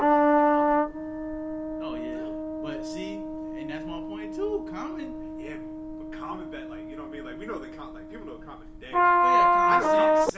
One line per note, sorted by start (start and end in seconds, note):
0.00 0.87 D4
0.87 8.93 D#4
8.93 9.82 F4
9.82 10.27 D#4